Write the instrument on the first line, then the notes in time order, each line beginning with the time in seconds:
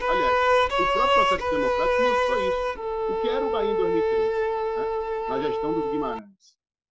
violin
0.00 B4
0.69 C#5
1.39 B4
2.76 A4